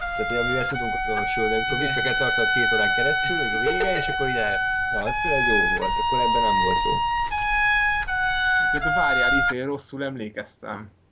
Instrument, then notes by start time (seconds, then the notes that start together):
oboe
0.00 F5
0.73 F#5
5.05 G#5
5.81 A#5
7.31 G#5
8.07 F#5
8.80 F5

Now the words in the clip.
Tehát, hogy amivel tudunk azonosulni, amikor Igen. vissza kell tartanod két órán keresztül, a vége, és akkor így el, na, az például jó volt, akkor ebben nem volt jó. Ja, de várjál, izé, rosszul emlékeztem.